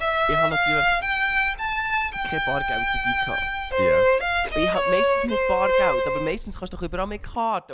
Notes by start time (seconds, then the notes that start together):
0.00 E5
0.50 F5
1.01 G5
1.58 A5
2.12 G5
3.71 C5
4.20 F5
4.51 D#5
4.74 C#5
5.29 C5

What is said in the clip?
ich habe natürlich kein Bargeld dabei gehabt. Ja. Ich habe meistens nicht Bargeld, aber meistens kannst du doch überall mit Karten.